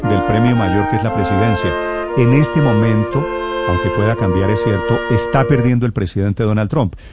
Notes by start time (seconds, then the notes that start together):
0.00 D4 F4 A#4 F5
0.53 D#4 G5
1.05 A3 C4 C5 F5
1.58 F4 D#5
2.06 A#3 A#4 D5
3.11 A3 C5
4.14 A#3 A#4 D5